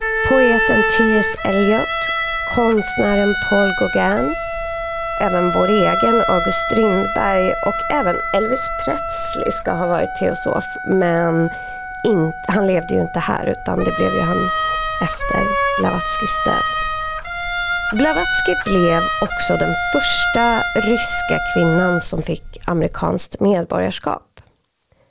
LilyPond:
\new Staff \with { instrumentName = "oboe" } { \time 4/4 \tempo 4 = 87 a'2 e''2 | fis''2 e''2~ | e''1~ | e''2 fis''2~ |
fis''1 | dis''2 cis''4 dis''4~ | dis''4 f''4 fis''4 dis''4 | f''1 | }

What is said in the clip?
Poeten T.S. Eliot. Konstnären Paul Gauguin. Även vår egen August Strindberg och även Elvis Presley ska ha varit teosof men inte, han levde ju inte här utan det blev ju han efter Blavatskys död. Blavatsky blev också den första ryska kvinnan som fick amerikanskt medborgarskap.